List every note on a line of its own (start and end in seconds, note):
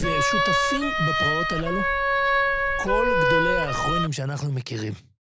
0.02 0.80 C#5
0.80 1.62 D#5
1.65 2.86 C#5
2.86 3.67 B4
3.67 4.07 D#5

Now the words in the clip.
ו- ושותפים בפרעות הללו כל גדולי האחרונים שאנחנו מכירים.